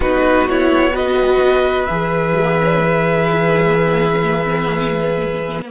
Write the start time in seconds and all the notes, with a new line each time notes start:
0.00 B3 D#4 F#4 B4
0.48 E4 C#5
0.92 F#4 B4 D#5
1.85 E3 G#4 E5